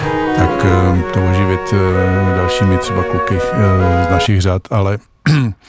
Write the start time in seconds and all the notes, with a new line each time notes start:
0.00 D#3 D#4 G#4 B4
0.25 F#4
0.45 G#3 C#4 F4
0.71 B3
0.95 F#3 F#4 A#4 C#5
1.91 B3 B4 D#5
2.84 A#3 C#5
3.31 B3 B4 D#5
3.79 G#3 G#4 F5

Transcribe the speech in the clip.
tak eh, to oživit dalšími třeba kluky z našich řad, ale